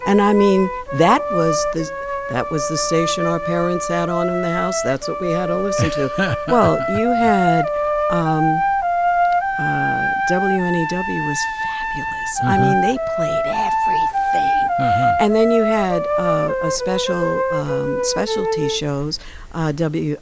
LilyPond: \new Staff \with { instrumentName = "flute" } { \time 4/4 \tempo 4 = 102 b'4. cis''8 d''4 cis''4 | d''2. e''4~ | e''8 d''2~ d''8 e''4 | f''4 d''4 g''4 f''4 |
g''2 a''2~ | a''4 g''4 e''4 a''4 | g''4 f''4 e''4 d''4 | c''8 b'8 c''4 b'4 a'4 | }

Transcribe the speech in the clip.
and I mean that was the that was the station our parents had on in the house. That's what we had to listen to. well, you had. Um, uh, WNEW was fabulous. I Uh-huh. mean, they played everything. Uh-huh. And then you had uh, a special um, specialty shows. Uh, W.